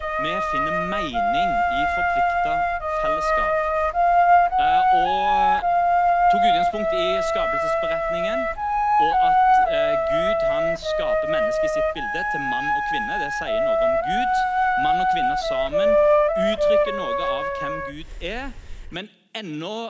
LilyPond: \new Staff \with { instrumentName = "flute" } { \time 4/4 \tempo 4 = 107 dis''2 f''2~ | f''4 dis''2 f''4 | fis''4 gis''4 f''2 | e''2.~ e''16 gis''8.~ |
gis''16 fis''4 e''2 dis''8.~ | dis''4~ dis''16 gis''2~ gis''8. | e''4 fis''2~ fis''8 e''8 | d''4 e''8 d''8 cis''2 | }